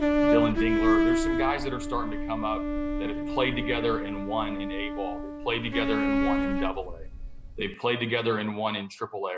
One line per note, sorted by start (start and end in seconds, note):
0.00 0.52 D4
0.55 1.58 E4
1.58 5.70 D4
5.70 6.74 C#4